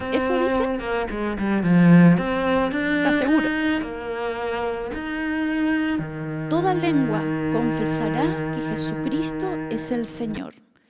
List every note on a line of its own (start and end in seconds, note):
0.00 0.79 C4
0.79 1.06 A#3
1.10 1.37 G#3
1.39 1.63 G3
1.63 2.17 F3
2.17 2.71 C4
2.71 3.26 D4
3.27 3.81 D#4
3.81 4.90 A#3
4.94 5.99 D#4
5.99 10.35 D#3